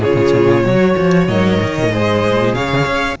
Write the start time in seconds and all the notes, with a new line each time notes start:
0.00 C#3 F4 G#4 C#5
0.64 F#3 F#4 C#5
0.97 F3
1.27 F#3 A#4 D#5
1.61 D#3
1.92 G#3 G#4 C5
2.54 C#3 C#5 F5
2.86 C#4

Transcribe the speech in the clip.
la Pachamama, con nuestro Wilka,